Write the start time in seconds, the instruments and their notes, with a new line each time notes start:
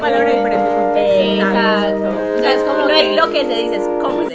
0.00 double bass A#3, horn D4 A#4, flute F5
0.56 double bass G#3
1.08 double bass G3, horn D#4, flute D#5
2.11 double bass G#3, horn G#4, flute C5
2.69 horn G4
3.23 horn D4 F4, flute A#4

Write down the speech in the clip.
palabra, diferente. diferente contexto. Exacto. O sea, no es como no es lo que se dice, es cómo se